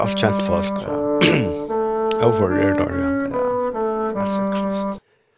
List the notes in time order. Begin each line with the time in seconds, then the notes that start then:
0.00 G3
0.85 D3
1.67 A3
2.48 D4
2.88 C#4
3.31 B3
3.72 A3
4.13 G3